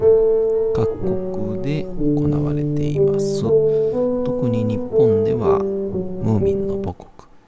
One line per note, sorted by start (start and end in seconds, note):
0.00 0.95 A3
1.01 1.97 F#3
1.97 2.94 D3
2.94 3.43 G3
3.43 3.92 A3
3.92 4.90 B3
4.91 5.40 A3
5.42 5.92 G3
5.92 6.39 F#3
6.39 6.88 G3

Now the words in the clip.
各国で行われています。特に日本ではムーミンの母国